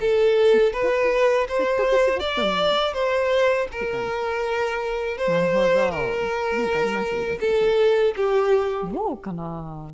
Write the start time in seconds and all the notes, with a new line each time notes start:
0.00 A4
0.73 B4
1.48 C5
2.19 D5
2.93 C5
3.71 A#4
5.17 C5
5.90 A#4
7.40 A4
8.16 G4